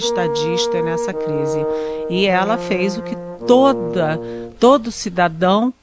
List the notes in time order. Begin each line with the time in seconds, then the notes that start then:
0.00 A#3
1.10 D#3
2.27 F3
3.38 A#2